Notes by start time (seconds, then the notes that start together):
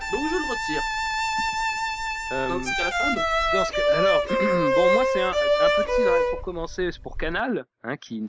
0.00 A5
2.65 G5
2.91 F5
3.16 E5
3.72 D5
4.27 C5
5.32 D5
5.87 B4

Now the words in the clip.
Donc je le retire. Euh, Dans ce cas, la Fab Dans ce cas, alors bon, moi c'est un, un petit drive pour commencer, c'est pour Canal, hein, qui ne